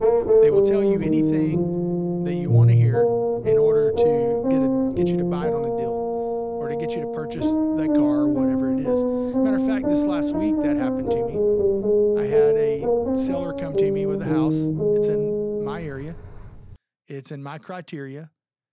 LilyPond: \new Staff \with { instrumentName = "tuba" } { \time 4/4 \tempo 4 = 122 ais8 a8 g4 dis4 f4~ | f4 ais,4 ais4 a4 | ais4 c'4 f4 ais4~ | ais2. dis'4 |
d'4 c'4 b4 c'4 | d'4 dis'8 d'8 c'8 ais8 gis8 g8 | gis4 a4 ais8 c'8 cis'4 | g4 dis4 gis2 | }